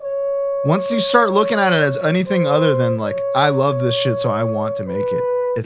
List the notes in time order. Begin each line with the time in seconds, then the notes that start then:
0.00 C#5
2.25 C5
3.00 C#5
4.86 B4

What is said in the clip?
Once you start looking at it as anything other than like, I love this shit, so I want to make it, it